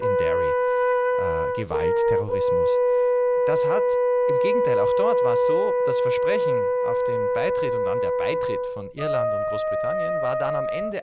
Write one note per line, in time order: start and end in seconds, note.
0.00 1.67 B4
1.70 2.26 A#4
2.28 8.97 B4
8.97 10.94 D#5